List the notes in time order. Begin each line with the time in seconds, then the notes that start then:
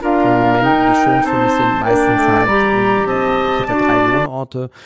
0.00 D4 F4 A#4 F5
0.58 D#4 G5
1.24 C4 C5 A5
1.83 A#3 D4 D5 G5
2.16 A3
2.46 G3 G4 A#5
3.05 C4 D#5 A5
3.67 D4 F#4 D5